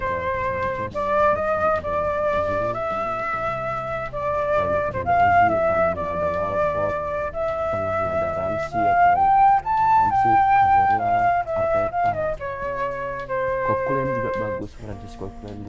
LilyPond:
\new Staff \with { instrumentName = "flute" } { \time 4/4 \tempo 4 = 131 c''2 d''4 dis''4 | d''2 e''2~ | e''4 d''4.~ d''16 c''16 f''4 | e''4 d''2. |
e''2. f''4 | g''4 a''4 g''2 | f''4 e''4 f''8 dis''8 cis''4~ | cis''4 c''2. | }